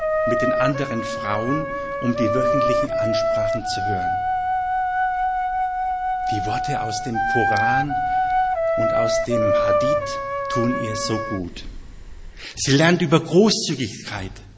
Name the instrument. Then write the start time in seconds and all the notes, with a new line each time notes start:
flute
0.00 D#5
0.73 C#5
2.14 D5
2.87 E5
3.57 F#5
7.12 G5
7.87 F#5
8.54 E5
9.29 D5
10.00 C#5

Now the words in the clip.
mit den anderen Frauen, um die wöchentlichen Ansprachen zu hören. Die Worte aus dem Koran und aus dem Hadith tun ihr so gut. Sie lernt über Großzügigkeit.